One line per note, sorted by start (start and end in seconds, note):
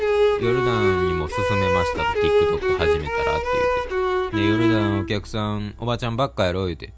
0.00 0.41 G#4
0.41 1.28 F#4
1.30 1.95 B4
1.96 2.14 A#4
2.14 2.58 G#4
2.61 2.79 F#4
2.79 3.00 G#4
3.05 3.43 A#4
3.43 3.87 B4
3.90 4.31 F#4
4.31 5.17 E4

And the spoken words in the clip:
ヨルダンにも勧めましたと、TikTok 始めたらって言って。で、ヨルダンお客さん、おばちゃんばっかやろ、言うて。